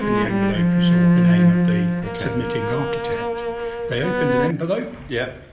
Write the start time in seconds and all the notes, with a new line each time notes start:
0.00 G#3
0.29 G3
0.55 F3
2.03 A#3
4.02 B3